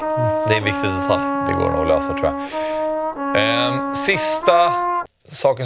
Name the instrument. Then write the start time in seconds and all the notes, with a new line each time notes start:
trombone
0.00 D#4
0.61 C#4
2.51 D#4
3.15 C#4
4.11 D#4
4.42 F4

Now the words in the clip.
Det är en viktig detalj. Det går nog att lösa tror jag. Ehm, sista saken